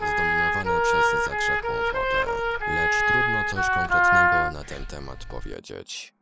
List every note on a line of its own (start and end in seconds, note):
0.00 0.64 G#4
0.64 1.29 A#4
1.30 1.62 G#4
1.63 1.93 A#4
1.93 2.26 C5
2.26 2.57 A#4
2.60 3.55 G#4
3.55 3.87 F#4
3.89 4.53 F4